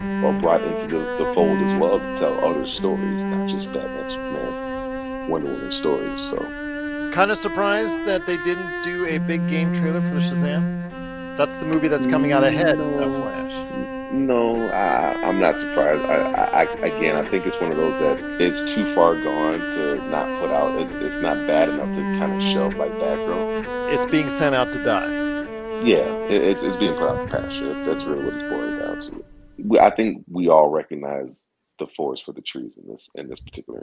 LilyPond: \new Staff \with { instrumentName = "cello" } { \time 4/4 \tempo 4 = 66 g8 a8 b8 g8 c'4 g4 | c'2 cis'4 d'4 | e'4 f'4 f2 | c'1 |
f'8 e'8 d'8 c'8 ais8 a8 ais8 c'8 | d'4 dis'8 d'8 c'4 d'4 | g4 a4 b8 cis'8 d'4 | a4 b4 cis'4 d'4 | }